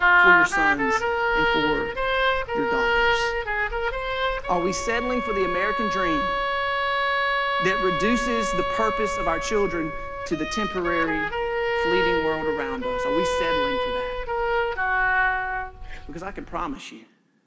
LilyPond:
\new Staff \with { instrumentName = "oboe" } { \time 4/4 \tempo 4 = 122 f'4 g'8 a'8 ais'2 | c''4 ais'2 gis'8 ais'8 | c''4 cis''2.~ | cis''1~ |
cis''1~ | cis''4 dis''4 cis''8 gis'8 ais'4~ | ais'2 b'2~ | b'4 ais'4 fis'2 | }